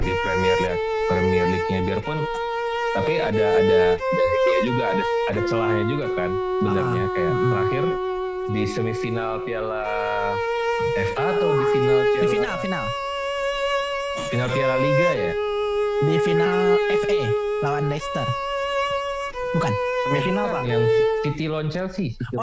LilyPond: \new Staff \with { instrumentName = "violin" } { \time 4/4 \tempo 4 = 90 ais'4 a'2 ais'4~ | ais'4 a'4 c''4 ais'4 | f'4 fis'2.~ | fis'2~ fis'8. ais'4~ ais'16~ |
ais'8. gis'2 cis''4~ cis''16~ | cis''4.~ cis''16 c''4 gis'4~ gis'16~ | gis'2. cis''4~ | cis''4 b'2 a'4 | }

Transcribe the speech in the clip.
di Premier League Premier League-nya biarpun tapi ada ada ada juga ada ada celahnya juga kan. sebenarnya Ah, kayak mm-mm. terakhir di semifinal Piala FA atau di final Piala Di final, final. final Piala Liga ya? Di final FA lawan Leicester. Bukan. Semifinal Bukan, pak. yang City lawan Chelsea. City Oh,